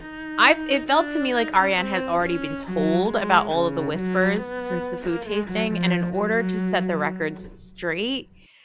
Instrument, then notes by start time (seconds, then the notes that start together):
cello
0.00 D#4
0.87 D4
1.31 D#4
1.55 C#4
1.74 C4
2.22 C#4
2.67 F#3
3.06 G#3
3.53 C#3
3.93 F#3
4.37 B3
5.07 A#3
5.25 G#3
5.48 F#3
5.70 F3
6.12 F#3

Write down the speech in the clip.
I've it felt to me like Ariana has already been told about all of the whispers since the food tasting. And in order to set the record straight,